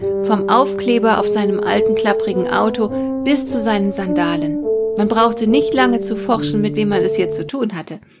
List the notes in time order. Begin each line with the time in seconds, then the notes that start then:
0.00 G3
1.13 G#3
1.73 A3
2.31 B3
2.89 C4
3.49 C#4
4.06 D4
4.62 A3
5.17 A#3
5.49 A3
5.76 G3
6.34 D3
6.91 A3